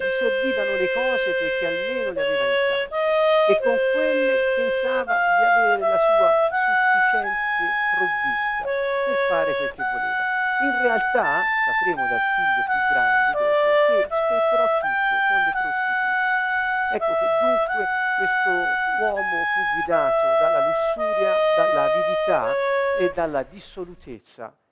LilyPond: \new Staff \with { instrumentName = "clarinet" } { \time 4/4 \tempo 4 = 83 c''2. cis''4 | dis''4 c''2 f''4 | e''4 fis''4 gis''2 | cis''4. fis''2 a''8~ |
a''8 g''4 fis''4 d''4 e''8~ | e''8 g''4 fis''2 e''8~ | e''8 fis''2 gis''4 e''8~ | e''4 dis''2 cis''4 | }